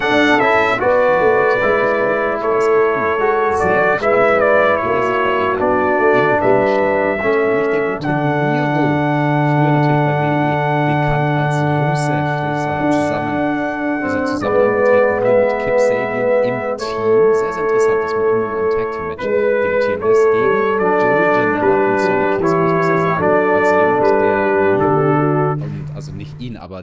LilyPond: <<
  \new Staff \with { instrumentName = "trumpet" } { \time 4/4 \tempo 4 = 75 fis''8 e''8 d''2 cis''4~ | cis''8 d''8 e''8 d''8 cis''4 d''4 | e''2 fis''2~ | fis''1~ |
fis''2 d''4 e''4~ | e''4 cis''2. | b'4 cis''4 d''4 b'4 | cis''4 d''4 b'4 a'4 | }
  \new Staff \with { instrumentName = "horn" } { \time 4/4 a'4 b'2 a'4~ | a'4 b'4 fis'2 | b'4 a'2.~ | a'1~ |
a'2 b'2~ | b'4 a'2. | b'4 a'2 g'4~ | g'4 a'4. g'4 fis'8 | }
  \new Staff \with { instrumentName = "trombone" } { \time 4/4 d'8 e'8 fis'4 e'2 | fis'4 e'2 d'4~ | d'4 cis'4 d'2~ | d'1~ |
d'4. c'8 b2~ | b4 e'2.~ | e'2 d'2 | e'4 d'2. | }
  \new Staff \with { instrumentName = "tuba" } { \time 4/4 d'8 cis'8 b8 a8 gis4 a4 | gis8 fis8 gis4 ais4 b8 a8 | g4 a4 d2~ | d1 |
d'2 gis2~ | gis4 a2. | gis4 a8 g8 fis4 g8 fis8 | e4 fis4 g4 d4 | }
>>